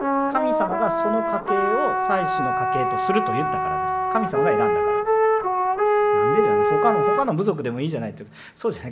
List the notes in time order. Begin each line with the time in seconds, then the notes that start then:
0.00 C#4
0.34 D#4
0.71 E4
1.47 F#4
4.33 G#4
5.05 A4
5.43 F#4
5.77 G#4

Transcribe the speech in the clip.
神様がその家系を祭司の家系とすると言ったからです。神様が選んだからです。なんでじゃない。他の他の部族でもいいじゃないってそうじゃない。